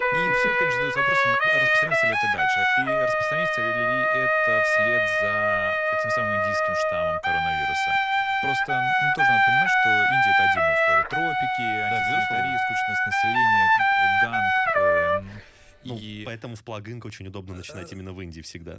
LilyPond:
\new Staff \with { instrumentName = "trumpet" } { \time 4/4 \tempo 4 = 126 b'2 cis''4 dis''4 | e''8 gis''8 fis''4 dis''2~ | dis''1~ | dis''2.~ dis''16 g''8.~ |
g''2~ g''16 fis''4 g''8.~ | g''16 fis''4 g''4 e''4 fis''8.~ | fis''2.~ fis''8 g''8 | a''4 g''4 fis''8. e''16 d''4 | }